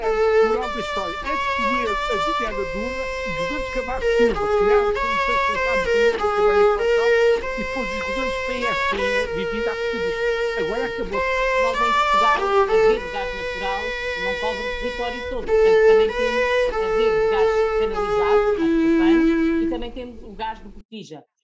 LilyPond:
\new Staff \with { instrumentName = "viola" } { \time 4/4 \tempo 4 = 97 a'4 d''4 cis''4 d''4 | c''2~ c''8 ais'8 gis'4 | cis''4 c''8 ais'8 gis'4 ais'4 | c''2 cis''8 b'8 ais'4~ |
ais'2 c''4 d''4 | g'8 a'8 b'2.~ | b'4 a'4 b'4 a'4~ | a'4 gis'4 e'2 | }